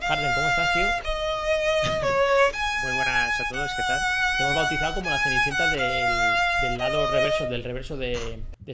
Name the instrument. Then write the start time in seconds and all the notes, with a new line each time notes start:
violin
0.00 F5
1.04 D#5
2.02 C#5
2.53 G#5
3.53 F#5
5.04 G#5
5.51 F#5
5.78 F5
6.78 D#5